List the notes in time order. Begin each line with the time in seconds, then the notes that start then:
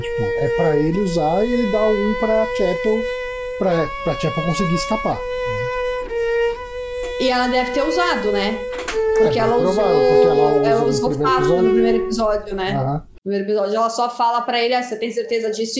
0.00 A#4
0.91 B4
3.72 C#5
5.13 B4
6.09 A#4
6.55 B4
8.91 A4
9.37 G#4
11.25 F#4